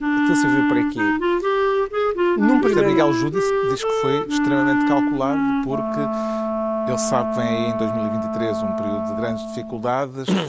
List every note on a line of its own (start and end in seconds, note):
0.01 0.95 D4
0.95 1.18 D#4
1.19 1.41 F4
1.41 1.88 G4
1.90 2.13 G#4
2.15 2.38 F4
2.38 2.61 D4
2.61 2.72 G4
2.72 2.82 F4
2.82 3.29 E4
3.31 3.78 G4
3.79 4.26 A4
4.26 5.20 D4
5.20 5.67 C#4
5.67 9.92 A3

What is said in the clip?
aquilo serviu para quê? Num primeiro... Miguel Júdice diz que foi extremamente calculado porque ele sabe que vem aí em 2023 um período de grandes dificuldades